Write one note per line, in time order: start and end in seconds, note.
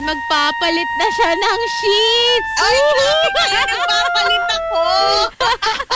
0.00 2.26 A#5
2.26 3.02 A5
3.04 3.77 G5
3.77 4.51 F5
4.51 5.27 E5